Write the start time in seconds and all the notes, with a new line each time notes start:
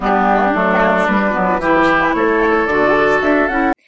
0.00 G3 B3 D4 G4
0.54 F#3 A3 A4
1.06 G3 B4
1.32 F#3 B3
1.58 E3 E4 G4
2.13 A3 A4 C#5
2.66 D3 F#4 D5
3.21 D4 E5
3.48 C#4 E4 F#5